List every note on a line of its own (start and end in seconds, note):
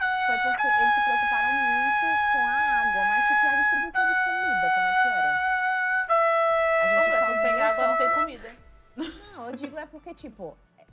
0.00 0.56 F#5
0.57 3.90 G#5
3.93 6.08 F#5
6.08 8.30 E5